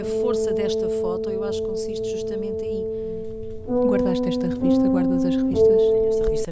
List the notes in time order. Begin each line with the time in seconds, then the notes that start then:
0.00 A3
3.68 B3
4.60 C4
5.53 A3